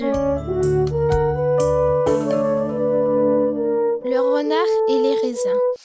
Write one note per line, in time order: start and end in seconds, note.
0.00 0.44 C#4
0.47 0.91 F#4
0.91 1.34 A#4
1.34 2.23 B4
2.23 2.68 C#5
2.68 3.55 B4
3.55 4.00 A#4
4.01 4.42 B4
4.42 5.31 A4
5.33 5.76 B4